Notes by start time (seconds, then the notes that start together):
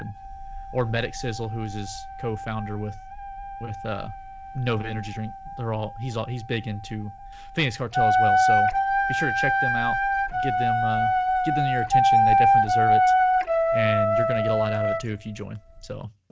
0.00 G5
7.92 F#5
8.72 G5
10.30 F#5
11.89 G5
12.64 F#5
13.46 E5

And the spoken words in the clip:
and or Medic Sizzle, who is his co-founder with with uh, Nova Energy Drink. They're all he's all he's big into Phoenix Cartel as well. So be sure to check them out. Give them uh, give them your attention. They definitely deserve it, and you're gonna get a lot out of it too if you join. So